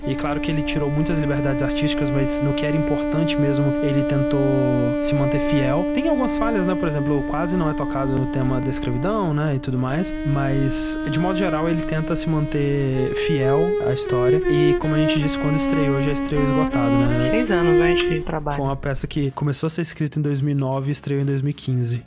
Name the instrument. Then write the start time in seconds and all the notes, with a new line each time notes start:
viola
0.00 D4
9.88 D#4
12.93 G#4
14.05 F#4
14.42 F4
14.82 D#4
15.19 C#4
16.34 C4
16.71 C#4
17.08 D#4
17.47 F4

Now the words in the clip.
E claro que ele tirou muitas liberdades artísticas, mas no que era importante mesmo, ele tentou se manter fiel. Tem algumas falhas, né? Por exemplo, quase não é tocado no tema da escravidão, né? E tudo mais. Mas, de modo geral, ele tenta se manter fiel à história. E, como a gente disse, quando estreou, já estreou esgotado, né? Seis anos né, de trabalho. Foi uma peça que começou a ser escrita em 2009 e estreou em 2015.